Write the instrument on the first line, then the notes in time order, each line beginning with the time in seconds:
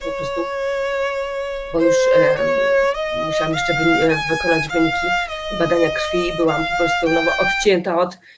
violin
0.00 C#5
1.79 C5
2.36 C#5
2.94 D#5
3.53 F5
4.09 G#5
4.69 F5
5.28 D#5
6.48 F5
7.05 G5